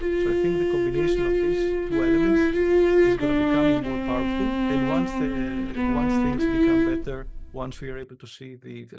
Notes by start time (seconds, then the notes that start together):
0.00 F4
1.91 E4
2.54 F4
3.19 D4
3.82 C4
5.75 B3
6.38 E4